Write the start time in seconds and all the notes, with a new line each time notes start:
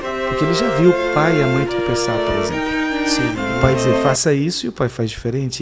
0.00 C4 G4 C5 E5
0.41 A#3
0.83 A3 F4 F5
1.65 A#3 A#4 D5
2.09 A3
2.49 D#4 G5
2.90 D4
3.33 A3 C4 C5 F5
3.74 D#5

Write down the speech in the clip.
Porque ele já viu o pai e a mãe tropeçar, por exemplo. Sim. O pai dizer, faça isso, e o pai faz diferente.